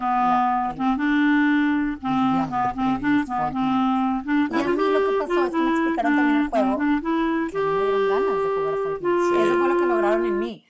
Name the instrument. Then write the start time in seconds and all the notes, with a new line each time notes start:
clarinet
0.00 B3
0.77 C4
0.97 D4
2.01 C4
2.48 B3
2.74 C4
3.00 D4
3.26 B3
3.51 C4
4.24 D4
4.50 E4
4.64 F4
4.76 G4
5.26 F4
5.49 E4
6.00 D4
6.51 C4
6.75 D4
7.01 E4
7.52 G4
9.00 F4